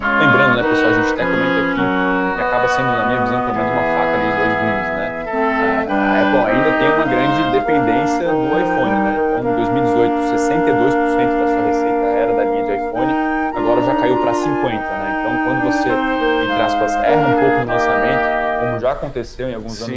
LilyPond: <<
  \new Staff \with { instrumentName = "flute" } { \time 4/4 \tempo 4 = 102 cis''4 b'2 ais'4 | dis''2 e''2~ | e''2 g''4 dis''4 | f''2 g''2 |
f''1~ | f''2 g''4 ais''4~ | ais''8 gis''8 g''2. | f''2 dis''2 | }
  \new Staff \with { instrumentName = "oboe" } { \time 4/4 f'4 fis'4 gis'4 fis'4~ | fis'2 gis'2~ | gis'4 a'4 b'4 g'4 | c''4 ais'2.~ |
ais'1~ | ais'1~ | ais'2. c''4~ | c''4 ais'8 gis'8 g'2 | }
  \new Staff \with { instrumentName = "clarinet" } { \time 4/4 gis4 dis'4 cis'2 | b1~ | b4 c'4 d'4 dis'4~ | dis'4 d'4 dis'2 |
d'1~ | d'2 dis'4 f'8 dis'8 | f'4 dis'2.~ | dis'4 d'4 ais2 | }
  \new Staff \with { instrumentName = "bassoon" } { \time 4/4 cis4 dis4 f4 fis4 | b4 b,4 e2~ | e4 a4 g4 c'8 ais8 | gis4 ais4 dis8 f8 g8 dis8 |
ais1~ | ais2 dis'4 d'4~ | d'4 dis'4. d'8 c'8 ais8 | gis4 ais4 dis2 | }
>>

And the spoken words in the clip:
Lembrando, né, pessoal, a gente até comenta aqui que acaba sendo, na minha visão, pelo menos uma faca ali de dois gumes, né? É, a Apple ainda tem uma grande dependência do iPhone, né? Então, em 2018, 62% da sua receita era da linha de iPhone, agora já caiu para 50%, né? Então, quando você, entre aspas, erra um pouco no lançamento, como já aconteceu em alguns Sim.